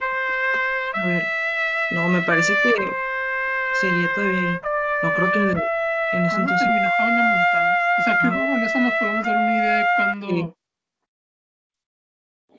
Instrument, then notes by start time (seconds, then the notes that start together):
trumpet
0.00 C5
0.93 E5
2.30 D5
2.77 C5
4.63 D5
5.56 E5
6.47 F5
8.30 E5
9.23 F5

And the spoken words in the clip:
A ver, no, me parece que seguía todavía ahí. No creo que en ese entonces. terminó Hannah Montana? O sea, creo que con eso nos podemos dar una idea de cuándo.